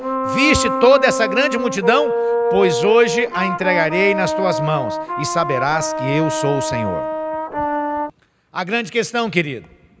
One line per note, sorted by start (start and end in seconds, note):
0.00 1.80 C4
1.80 3.30 A#3
3.30 3.60 F4
3.62 3.88 D4
3.88 5.07 D#4
5.07 5.67 F4
5.71 7.51 D#4
7.51 8.10 D4